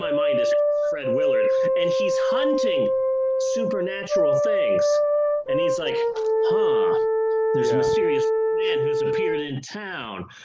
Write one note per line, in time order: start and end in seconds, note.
0.00 1.02 D5
1.02 4.08 C5
4.08 5.45 D5
5.46 5.80 C5
5.82 6.14 A#4
6.14 9.55 A4